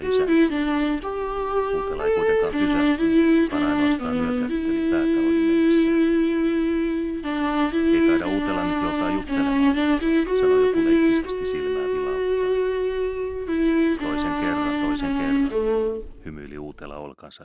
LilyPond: \new Staff \with { instrumentName = "viola" } { \time 4/4 \tempo 4 = 120 fis'8 e'8 d'4 g'2 | a'4 d'4 e'4 d'4 | b4 e'2.~ | e'2~ e'8 d'4 e'8~ |
e'8 d'2 cis'4 d'8 | e'8 fis'4 e'4 fis'4.~ | fis'2. e'4 | d'2 cis'4 a4 | }